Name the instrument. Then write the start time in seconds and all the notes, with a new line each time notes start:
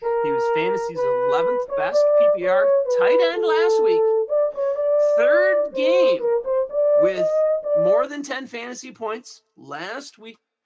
horn
0.02 A#4
0.95 B4
1.68 C#5
1.92 D5
2.41 C#5
2.85 B4
3.33 A4
4.28 D5
4.54 C#5
4.75 D5
5.72 C5
6.19 A#4
6.44 C5
6.69 D5
7.14 D#5
7.63 D5